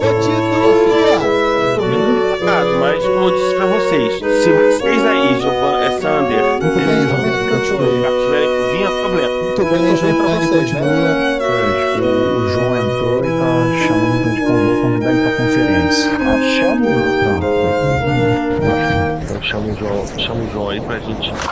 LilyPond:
<<
  \new Staff \with { instrumentName = "violin" } { \time 4/4 \tempo 4 = 100 cis''4. d''8 e''4 d''4~ | d''4 cis''2 b'4 | cis''4 dis''4 cis''4 fis''4~ | fis''4 dis''2. |
gis''2 fis''4 e''4 | dis''2 gis''2~ | gis''4 g''2 gis''4 | g''4 f''2 g''4 | }
  \new Staff \with { instrumentName = "horn" } { \time 4/4 a'2 b'4 a'4 | b'2 ais'4 gis'4 | fis'1 | ais'4 b'2.~ |
b'2 cis''2 | b'1 | ais'2. c''4 | g'4 c''4 ais'2 | }
  \new Staff \with { instrumentName = "clarinet" } { \time 4/4 e'2. fis'4 | gis'4 fis'2 dis'4 | cis'4 b4 ais8 b8 cis'4 | fis'1 |
e'2 cis'4 fis'4~ | fis'2 e'2 | f'4 dis'2.~ | dis'2 d'4 ais4 | }
  \new Staff \with { instrumentName = "tuba" } { \time 4/4 a,4 a4 gis4 fis4 | f4 fis2 gis4 | ais4 b4 fis8 gis8 ais4 | fis4 b2. |
e'2 ais2 | b4 b,4 e4 dis'4 | d'4 dis'4 d'4 c'4 | ais4 gis4 ais4 dis4 | }
>>